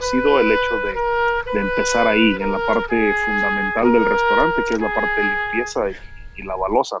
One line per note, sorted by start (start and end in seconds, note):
0.00 0.94 B4
0.94 1.42 A#4
1.46 2.40 B4
2.40 2.88 A#4
2.89 3.82 G#4
3.82 4.78 A#4
4.79 5.75 G#4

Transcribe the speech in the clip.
sido el hecho de, empezar ahí, en la parte fundamental del restaurante, que es la parte de limpieza y, la balosa,